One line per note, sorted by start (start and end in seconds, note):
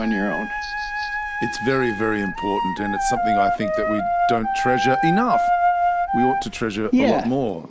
0.00 2.35 G#5
2.35 2.76 A#5
2.76 2.97 G#5
2.97 3.16 G5
3.16 3.57 F5
3.58 3.98 D#5
3.98 4.39 F5
4.42 5.25 G5
5.25 6.06 F5
6.06 6.47 G5